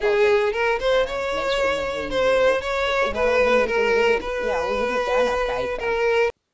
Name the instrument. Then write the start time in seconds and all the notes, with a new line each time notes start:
violin
0.00 G#4
0.53 A#4
0.80 C5
1.06 C#5
2.10 C5
2.61 C#5
3.14 B4
3.67 A#4
4.20 B4
5.79 A#4